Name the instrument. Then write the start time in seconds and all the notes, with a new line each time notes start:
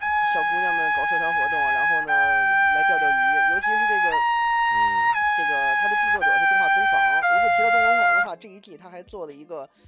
trumpet
0.00 G#5
2.07 G5
3.62 G#5
4.11 A#5
5.14 G#5
6.20 G5
7.22 F5